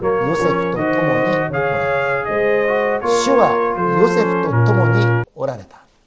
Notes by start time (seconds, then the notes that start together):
0.00 F#3 A#3 A#4 C#5
0.39 F3 C#4
0.75 D#3 F#4 C5 D#5
1.47 C#3 G#4 C#5 F5
2.25 G#3 C5 D#5
2.67 F#4
3.00 A#3 F4 A#4 C#5
3.75 F3 A4 C5
4.14 C#4
4.50 A#2 F4 A#4